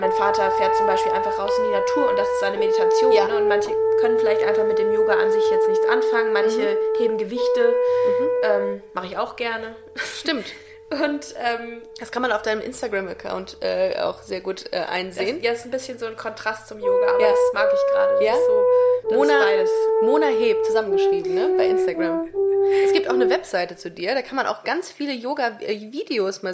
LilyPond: \new Staff \with { instrumentName = "horn" } { \time 4/4 \tempo 4 = 82 a'2 b'4. a'8~ | a'8 gis'8 a'2.~ | a'2 b'2 | a'1~ |
a'1~ | a'2. b'4 | cis''4 b'4 a'2~ | a'8 g'8 fis'4 e'8 g'4 fis'8 | }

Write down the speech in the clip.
Mein Vater fährt zum Beispiel einfach raus in die Natur und das ist seine Meditation. Ja. Ne? Und manche können vielleicht einfach mit dem Yoga an sich jetzt nichts anfangen. Manche heben Gewichte. Ähm, Mache ich auch gerne. Stimmt. Und ähm, Das kann man auf deinem Instagram-Account äh, auch sehr gut äh, Das, einsehen. ja, ist ein bisschen so ein Kontrast zum Yoga, aber Ja. das mag ich gerade. Das Ja? ist so, das Mona. Mona Heb, zusammengeschrieben, ne? Bei Instagram. Es gibt auch eine Webseite zu dir, da kann man auch ganz viele Yoga-Videos mal